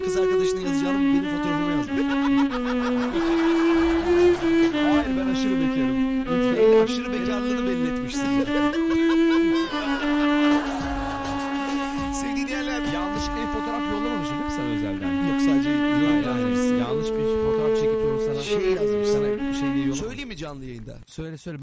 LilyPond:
\new Staff \with { instrumentName = "viola" } { \time 4/4 \tempo 4 = 96 fis'4 cis'4 d'4 cis'4 | b4 e'4. f'8 e'8 d'8 | c'2 b8 a8 b4~ | b4 cis'8 d'8 e'4. d'16 cis'16 |
d'4 cis'2. | d'1 | cis'4 d'4 b4 a4~ | a4. gis16 fis16 gis4 cis'4 | }